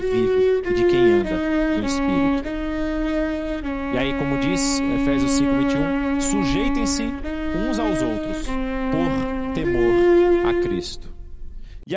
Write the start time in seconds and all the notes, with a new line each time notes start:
0.00 F#4
0.64 F4
1.24 D#4
1.82 C#4
2.44 D#4
3.62 C#4
7.23 D#4
8.45 C4
9.63 F4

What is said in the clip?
vive e de quem anda no Espírito. E aí, como diz Efésios 5, 21, sujeitem-se uns aos outros por temor a Cristo. E